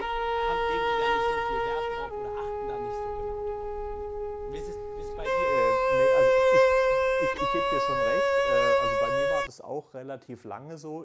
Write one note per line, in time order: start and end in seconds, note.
0.00 2.09 A#4
2.09 5.24 G#4
5.24 7.35 C5
7.37 9.47 C#5